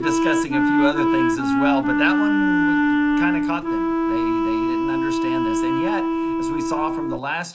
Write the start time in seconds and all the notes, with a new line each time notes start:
0.00 E4
0.49 D4
0.92 E4
1.36 C#4
1.81 D4
3.62 E4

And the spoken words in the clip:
discussing a few other things as well, but that one kind of caught them. They they didn't understand this. And yet, as we saw from the last